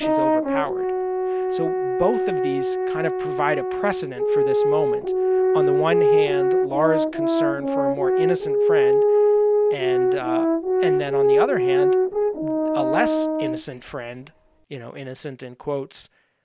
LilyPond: \new Staff \with { instrumentName = "horn" } { \time 4/4 \tempo 4 = 141 dis'4 cis'8 fis'2~ fis'8~ | fis'1~ | fis'4.~ fis'16 gis'2 fis'16~ | fis'4.~ fis'16 gis'4 fis'4 dis'16~ |
dis'8. e'4 cis'4 fis'4 gis'16~ | gis'2. fis'4 | e'4 fis'4 gis'4 fis'4~ | fis'8 gis'8 dis'2. | }